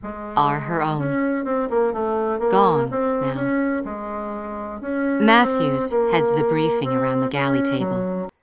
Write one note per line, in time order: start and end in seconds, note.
0.02 0.98 G#3
0.98 1.44 C#4
1.44 1.68 C4
1.70 1.93 A#3
1.93 2.39 A3
2.39 2.87 A#3
2.91 3.34 C4
3.34 3.82 C#4
3.84 4.80 G#3
4.80 5.40 C#4
5.41 5.89 C4
5.90 6.83 A#3
6.83 7.31 C4
7.32 7.79 C#4
7.79 8.27 F#3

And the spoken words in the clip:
are her own. Gone now. Matthews heads the briefing around the galley table.